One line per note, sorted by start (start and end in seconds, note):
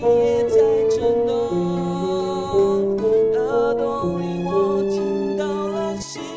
0.02 0.50 A#3
0.50 1.00 A3
1.00 1.50 A#3
1.50 2.00 F3
2.00 2.50 F#3
2.51 3.00 G3
3.00 3.50 A3
3.50 4.00 A#3
4.02 4.50 F3
4.50 6.00 G3